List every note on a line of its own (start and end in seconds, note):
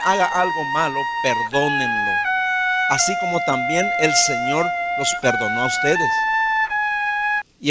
0.00 1.48 A#5
1.52 2.25 G#5
2.25 2.98 F#5
2.98 5.20 F5
5.22 5.94 F#5
5.94 6.68 A5
6.69 7.42 G#5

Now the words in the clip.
haga algo malo, perdónenlo, así como también el Señor los perdonó a ustedes. Y